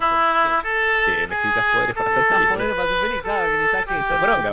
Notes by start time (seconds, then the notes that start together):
0.00 E4
0.63 A4
1.29 G#4
1.95 A4
2.58 B4
3.24 A4
3.86 G4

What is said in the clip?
historia? ¿Qué? Que necesitas poderes para ser necesitas feliz. poderes boludo. para ser feliz, claro, que necesitas que ser bronca,